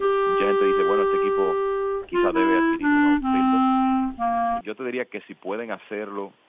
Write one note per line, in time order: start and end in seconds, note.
0.00 2.05 G4
2.11 2.31 F4
2.31 2.78 E4
2.79 3.20 D4
3.20 4.12 C4
4.17 4.61 A#3